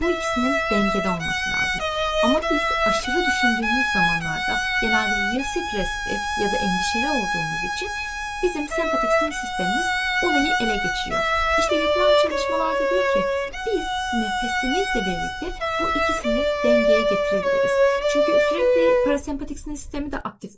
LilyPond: \new Staff \with { instrumentName = "violin" } { \time 4/4 \tempo 4 = 100 e''2 fis''4 dis''4 | e''4 fis''4 gis''4 fis''4~ | fis''4 gis''2.~ | gis''2~ gis''8 e''4 fis''8~ |
fis''2~ fis''8 e''4 d''8~ | d''8 cis''2 fis''4.~ | fis''2 e''4 d''4~ | d''4 cis''4 d''4 b'4 | }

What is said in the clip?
bu ikisinin dengede olması lazım. Ama biz aşırı düşündüğümüz zamanlarda genelde ya stresli ya da endişeli olduğumuz için bizim sempatik sinir sistemimiz olayı ele geçiriyor. İşte yapılan çalışmalarda diyor ki Biz nefesimizle birlikte bu ikisini dengeye getirebiliriz. Çünkü sürekli parasempatik sinir sistemi de aktif